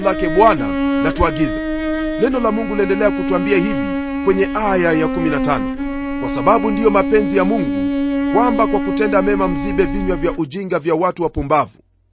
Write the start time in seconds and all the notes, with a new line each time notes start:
0.00 D#4
0.57 C#4
1.15 D#4
2.31 C#4
4.62 C4
5.77 C#4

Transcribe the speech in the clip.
lake bwana latuagiza. Neno la mungu laendelea kutwambia hivi kwenye aya ya 15 kwa sababu ndiyo mapenzi ya mungu kwamba kwa kutenda mema mzibe vinywa vya ujinga vya watu wapumbavu.